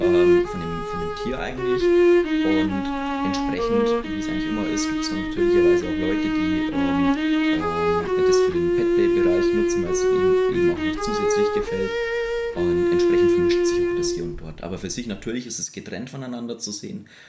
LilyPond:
\new Staff \with { instrumentName = "viola" } { \time 4/4 \tempo 4 = 134 f'4 gis'2~ gis'8 fis'8 | f'4 dis'4 cis'2 | ais4 dis'2. | f'4 dis'2 cis'4 |
dis'4 gis'4 fis'4 f'4~ | f'2 fis'4. f'8 | dis'8 gis'4. ais'2 | f'1 | }